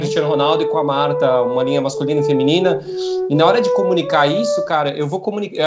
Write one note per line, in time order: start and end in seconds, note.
0.00 0.92 A4
0.92 1.86 B4
1.91 2.56 A4
2.56 2.79 G4
2.84 3.31 F#4
3.31 4.00 B4
4.00 4.24 C#5
4.24 4.69 D5